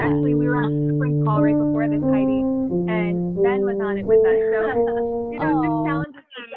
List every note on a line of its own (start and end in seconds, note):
0.00 1.34 D3
1.34 2.01 D4
2.02 2.69 C4
2.69 3.35 F3
3.35 4.03 G3
4.06 4.73 A3
4.73 5.39 A#3
5.39 6.04 D#3